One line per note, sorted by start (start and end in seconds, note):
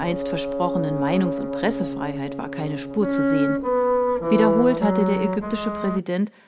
0.00 2.99 C#3
2.99 3.59 C#4
3.62 4.19 B3
4.19 4.79 E3
4.79 5.39 F#3
5.40 5.99 G#3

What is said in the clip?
einst versprochenen Meinungs- und Pressefreiheit war keine Spur zu sehen. Wiederholt hatte der ägyptische Präsident